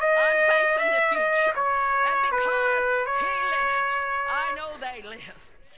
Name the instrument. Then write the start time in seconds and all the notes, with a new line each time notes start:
trumpet
0.00 D#5
0.78 E5
1.14 D#5
1.54 C#5
2.31 B4
3.05 C#5